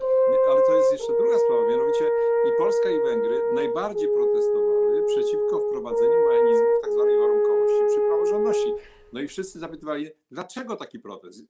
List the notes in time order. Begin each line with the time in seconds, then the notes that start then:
0.00 C5
0.99 A#4
3.91 G#4
5.88 A#4
6.83 G#4